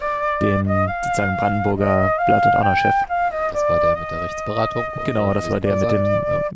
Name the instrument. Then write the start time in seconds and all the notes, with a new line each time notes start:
flute
0.00 D5
0.65 D#5
0.86 F5
1.77 D#5
2.18 F5
2.62 G5
3.09 F5
3.30 D#5
3.53 D5
3.94 D#5
5.62 D5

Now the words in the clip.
den sozusagen Brandenburger Blatt- und Honor-Chef. Das war der mit der Rechtsberatung. Genau, das war der mit dem, ja.